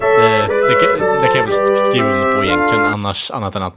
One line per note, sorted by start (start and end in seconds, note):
0.00 0.46 A3
0.00 0.49 A4
0.00 0.48 C#5
0.00 0.46 E5
0.46 0.95 G#3
0.46 0.98 B4
0.46 0.72 B4
0.46 0.61 D5
0.61 0.98 E5
0.72 0.96 C#5
0.98 1.47 F#3
0.98 1.45 A4
0.98 1.22 D5
0.98 1.49 A5
1.22 1.46 C5
1.45 1.97 G3
1.45 2.44 G4
1.45 1.97 B4
1.45 1.97 D5
1.97 2.45 C4
1.97 2.44 C5
1.97 2.46 E5
2.44 2.93 D4
2.44 2.93 F4
2.44 2.93 A4
2.44 2.93 F5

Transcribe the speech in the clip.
Det, det, kan- det kan jag väl skriva under på egentligen, annars, annat än att